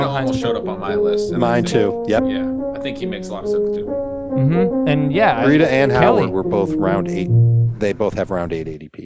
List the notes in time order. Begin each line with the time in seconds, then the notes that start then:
0.00 C#4
0.20 C4
0.41 A#3
0.61 F#3
0.87 G#3
1.28 F3
1.71 A#3
2.15 C4
2.58 C#4
3.00 F#3
3.42 G#3
3.87 C#4
4.29 C4
4.54 A#3
4.70 C4
5.13 C#4
5.35 C4
5.59 A#3
5.77 G#3
6.00 F#3
6.43 F3
6.63 D#3
6.85 F3
7.27 A#2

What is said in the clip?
well, almost showed up on my list. Mine think, too. Yep. Yeah. I think he makes a lot of sense too. Mm-hmm. And yeah, Breida and Kelley. Howard were both round eight. They both have round eight ADP.